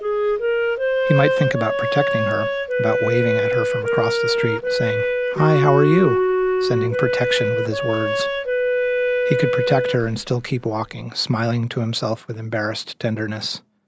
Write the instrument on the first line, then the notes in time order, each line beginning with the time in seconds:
clarinet
0.00 G#4
0.39 A#4
0.77 C5
1.53 C#5
2.68 B4
3.83 A#4
4.62 B4
5.36 F#4
6.90 B4
7.71 C#5
8.45 B4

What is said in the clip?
He might think about protecting her, about waving at her from across the street, saying, Hi, how are you? sending protection with his words. He could protect her and still keep walking, smiling to himself with embarrassed tenderness.